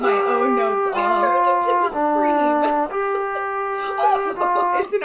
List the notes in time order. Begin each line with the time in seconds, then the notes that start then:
0.00 G4
0.95 F4
1.92 D4
2.90 G4
4.35 F4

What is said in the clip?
my own notes you all. turned into the scream. An